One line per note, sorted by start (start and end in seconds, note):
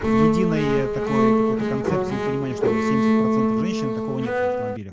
0.02 0.55 A3
0.55 1.05 G#3
1.05 1.59 A3
1.59 1.86 G#3
1.88 2.09 F#3
2.09 2.62 G#3
2.66 4.25 A3
4.25 4.77 B3